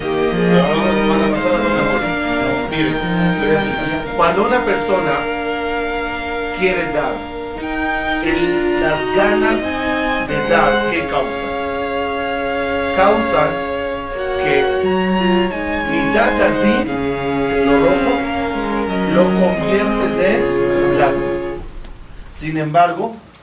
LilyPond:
<<
  \new Staff \with { instrumentName = "violin" } { \time 4/4 \tempo 4 = 89 dis''2 f''2 | g''2 f''2~ | f''2.~ f''16 g''8.~ | g''16 ais''2 gis''4 fis''8.~ |
fis''16 f''2.~ f''8.~ | f''4 fis''4 ais''4 gis''4~ | gis''8 fis''8 f''2. | dis''2 cis''2 | }
  \new Staff \with { instrumentName = "violin" } { \time 4/4 g'8 gis'8 ais'4 c''4 ais'4~ | ais'1~ | ais'1~ | ais'4~ ais'16 dis''2 c''8.~ |
c''16 cis''2.~ cis''8.~ | cis''1 | c''4 gis'2 ais'4~ | ais'4 gis'2. | }
  \new Staff \with { instrumentName = "viola" } { \time 4/4 ais4 dis'2 d'4 | dis'2 d'2~ | d'2.~ d'16 dis'8.~ | dis'16 f'4 fis'4 dis'4 gis'8.~ |
gis'1~ | gis'4 fis'4. f'8 dis'8 cis'8 | dis'4 cis'2.~ | cis'4 c'4 f'2 | }
  \new Staff \with { instrumentName = "cello" } { \time 4/4 dis8 f8 g4 gis4 ais4 | dis8 f8 g8 dis8 ais2~ | ais2.~ ais16 dis'8.~ | dis'16 d'4 dis'4 c'4 gis8.~ |
gis16 cis'2.~ cis'8.~ | cis'4 ais4 fis4 gis4~ | gis4 cis4 cis'8 c'8 ais8 gis8 | fis4 gis4 cis2 | }
>>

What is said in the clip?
Lo hablamos la semana pasada, no me acuerdo. Mire, le voy a explicar. Cuando una persona quiere dar, el- las ganas de dar, ¿qué causan? Causan que mi data din, lo rojo, lo conviertes en blanco. Sin embargo,